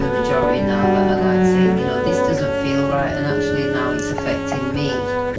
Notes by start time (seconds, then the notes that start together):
0.00 B3
0.57 G3
1.20 F#3
1.78 B3
2.39 C#4
2.99 D4
4.16 C#4
4.74 B3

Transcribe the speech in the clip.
the majority now that are like saying you know this doesn't feel right. And actually now it's affecting me.